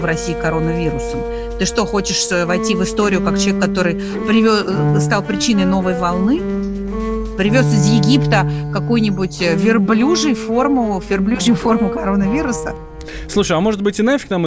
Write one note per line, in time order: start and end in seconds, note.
0.00 2.46 A#3
2.46 3.02 A3
3.04 4.15 G3
4.17 4.72 A3
4.72 5.24 D3
5.24 5.52 D4
5.52 5.80 C#4
5.82 6.10 B3
6.10 6.35 A3
6.35 6.91 G3
6.91 7.46 A3
7.46 9.40 D3
9.42 9.97 G3
9.97 10.53 A3
10.53 10.80 A#3
10.80 11.08 G#3
11.08 11.36 G3
11.37 11.47 F3
11.47 11.61 D#3
11.66 12.21 A#3
12.21 13.32 D#3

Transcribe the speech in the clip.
в России коронавирусом? Ты что, хочешь э, войти в историю как человек, который привез, э, стал причиной новой волны? Привез из Египта какую-нибудь э, верблюжью форму, верблюжью форму коронавируса? Слушай, а может быть и нафиг нам